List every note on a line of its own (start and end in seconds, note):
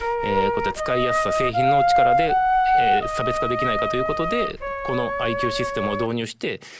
0.00 0.74 A#4
0.75 1.51 D#5
1.52 2.27 F5
2.27 3.00 F#5
3.00 4.52 D#5
4.60 6.06 C#5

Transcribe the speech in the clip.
えー、こういった使いやすさ、製品の力で、えー、差別化できないかということで、この IQ システムを導入して、